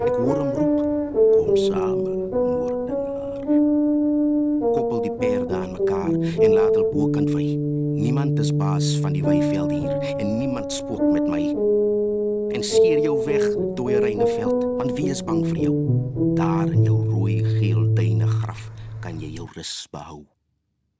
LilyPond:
\new Staff \with { instrumentName = "tuba" } { \time 4/4 \tempo 4 = 104 b8 cis'8 d'4 a8 g8 fis4 | b4 cis'4 d'2 | ais4 b8 fis8 g8 e8 a4 | d1 |
d'4 cis'2 d'4 | gis2 a4 gis8 fis8 | gis8 ais8 b4 fis8 e8 d8 b,8 | e4 a,2. | }